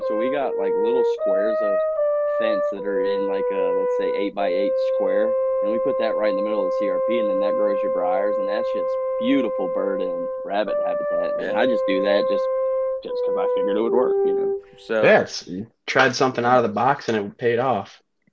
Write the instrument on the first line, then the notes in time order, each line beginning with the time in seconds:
horn
0.00 C5
0.41 A#4
1.18 D#5
1.96 D5
2.76 B4
4.37 C5
10.65 D5
11.46 C5
13.06 B4
13.83 G4